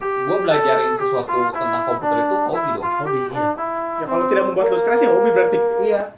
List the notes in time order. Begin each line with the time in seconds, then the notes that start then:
0.00 G4
0.50 A4
0.99 G4
1.28 F4
1.54 E4
2.01 D4
2.54 E4
2.82 F4
3.05 G4
3.34 D4
3.57 E4
4.06 C4
4.59 A#3